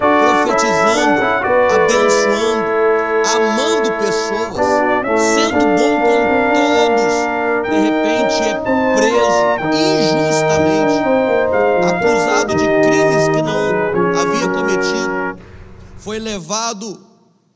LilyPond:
<<
  \new Staff \with { instrumentName = "trumpet" } { \time 4/4 \tempo 4 = 125 d''4 e''4 fis''4 d''4~ | d''4 cis''2.~ | cis''4. d''4 e''4 f''8~ | f''1 |
g''2 a''4 ais''4 | g''1 | f''2 dis''2 | b'4 cis''4 ais'2 | }
  \new Staff \with { instrumentName = "horn" } { \time 4/4 a'2. b'4~ | b'4 a'2.~ | a'4. g'8 fis'8 e'4 a'8~ | a'8 ais'2.~ ais'8~ |
ais'2 c''4 d''4 | ais'2. c''4~ | c''4 ais'8 gis'8 g'2 | gis'2 fis'2 | }
  \new Staff \with { instrumentName = "trombone" } { \time 4/4 fis'4 e'4 d'8 e'8 fis'4 | e'1~ | e'4. d'4 a4 d'8~ | d'1 |
dis'2. f'4 | dis'1~ | dis'4 d'4 dis'2~ | dis'4 cis'2. | }
  \new Staff \with { instrumentName = "tuba" } { \time 4/4 d'4 cis'4 d'8 cis'8 b8 a8 | gis4 a2.~ | a4. b4 cis'4 d'8~ | d'8 ais8 c'8 d'8 ais2 |
dis'4 cis'4 c'4 ais4 | dis2 dis'8 d'8 c'8 ais8 | gis8 f8 ais4 dis2 | gis8 fis8 f4 fis2 | }
>>